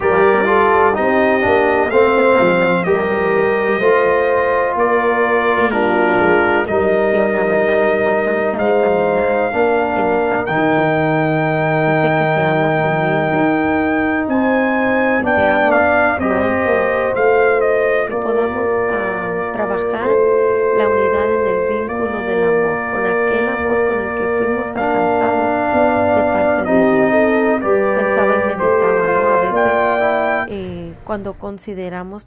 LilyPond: <<
  \new Staff \with { instrumentName = "trumpet" } { \time 4/4 \tempo 4 = 63 d''4 dis''4 f''4 dis''4~ | dis''4 d''4 ais'4 dis''4~ | dis''4 f''2 g''4~ | g''2. gis''4 |
g''8 f''8 dis''4 f''8 dis''8 d''4~ | d''4 c''2 d''4~ | d''2 f''2 | dis''4 d''4 c''4 g''4 | }
  \new Staff \with { instrumentName = "horn" } { \time 4/4 ais'8 a'8 g'4 c''4 ais'4 | c''4 ais'4 f'4 ais'4~ | ais'4 c''4 ais'2~ | ais'2. c''4 |
d''4 c''2 ais'4~ | ais'4 c''2 ais'4~ | ais'2. d''4 | g'8 a'8 b'4 c''4 d''4 | }
  \new Staff \with { instrumentName = "trombone" } { \time 4/4 g'8 f'8 dis'8 d'8 c'4 g'4 | f'2 d'4 dis'4~ | dis'2 d'4 dis'4~ | dis'1 |
d'4 g'4 f'2~ | f'1~ | f'2 d'2 | dis'4 g'4. f'4 e'8 | }
  \new Staff \with { instrumentName = "tuba" } { \time 4/4 g4 c'8 ais8 a8 f8 g4 | a4 ais4. gis8 g4~ | g4 gis4 ais4 dis4~ | dis2 dis'4 c'4 |
b4 c'8 ais8 a4 ais4~ | ais4 a2 ais4~ | ais2. b4 | c'4 g4 a4 ais4 | }
>>